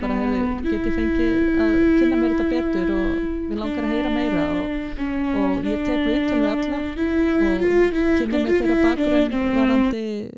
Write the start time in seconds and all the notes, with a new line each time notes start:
0.00 B3
0.64 E4
3.62 D4
4.97 C#4
5.63 D4
6.96 E4
7.60 F4
7.92 E4
8.31 D4
8.47 F4
8.63 E4
8.96 D4
9.30 C4